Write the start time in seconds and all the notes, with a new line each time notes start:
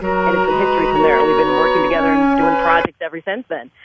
0.00 F#3 F#4 A#4 A#5
0.48 G#3 B4
0.94 A#3 C#5
1.44 B3
1.89 C#4 G#5
2.39 B4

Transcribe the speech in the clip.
and it's been history from there. We've been working together and doing projects ever since then.